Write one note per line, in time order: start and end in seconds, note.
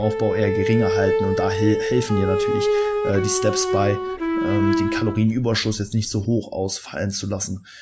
0.00 2.08 A4
2.08 3.13 G#4
3.15 4.18 F#4
4.18 5.23 E4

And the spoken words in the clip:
Aufbau eher geringer halten und da helfen dir natürlich äh, die Steps bei, ähm, den Kalorienüberschuss jetzt nicht so hoch ausfallen zu lassen,